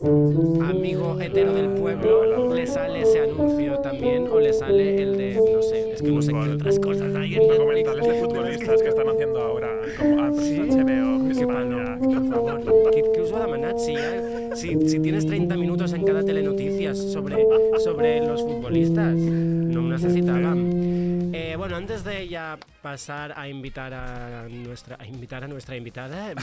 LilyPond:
\new Staff \with { instrumentName = "tuba" } { \time 4/4 \tempo 4 = 90 d8 e8 fis4 g4 a8 b8 | cis'8 a8 d'8 cis'8 b8 a8 g4 | a4 d4 g4 a4 | ais4 a2 d'4 |
c'4 b4 c'8 ais8 a4 | ais2 dis4 f4 | g2 a4 ais4 | e2 f2 | }